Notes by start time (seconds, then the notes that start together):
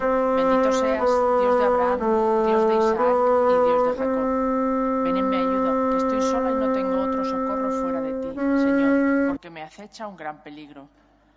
0.00 C4
0.98 B3
1.99 A3
2.96 B3
3.96 C4
8.34 C#4